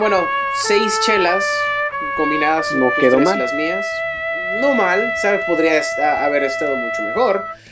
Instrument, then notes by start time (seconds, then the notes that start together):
trumpet
0.00 C#5
0.64 A4
1.27 D5
1.91 C#5
2.56 D5
3.17 E5